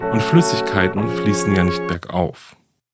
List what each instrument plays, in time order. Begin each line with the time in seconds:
0.00 tuba F#3, trombone A3, horn C#4, trumpet F#4
0.99 tuba F3, trombone C#4, horn G#4, trumpet C#5